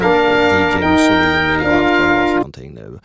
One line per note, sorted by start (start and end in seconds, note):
0.00 0.79 A#3
0.00 0.81 D4
0.00 2.43 A#4
0.00 0.80 F5
0.81 1.62 D#4
0.81 1.59 G5
1.59 2.43 D4
1.59 2.40 F5
1.66 2.43 F4